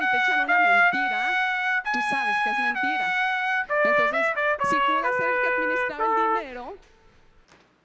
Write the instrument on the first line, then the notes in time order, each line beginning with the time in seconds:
trumpet
0.00 F#5
0.47 F5
0.91 F#5
1.84 G#5
2.74 F#5
3.68 D5
4.12 E5
4.35 D5
4.59 C#5
5.03 B4
5.99 A4